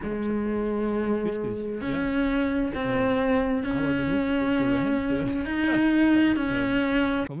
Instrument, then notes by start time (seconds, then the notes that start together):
cello
0.02 G#3
1.81 C#4
2.74 C4
3.63 C#4
5.45 D#4
6.36 C#4